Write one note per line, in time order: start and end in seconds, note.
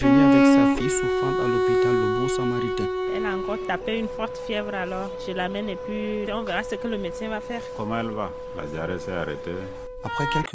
0.02 0.78 C#4
0.78 3.80 F#4
3.80 10.06 B4
10.06 10.44 A#4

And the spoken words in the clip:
venue avec sa fille souffrante à l'hôpital Le Bon Samaritain. Elle a encore tapé une forte fièvre alors je l'amène et puis on verra ce que le médecin va faire. Comment elle va? La diarrhée s'est arrêtée. Après quelques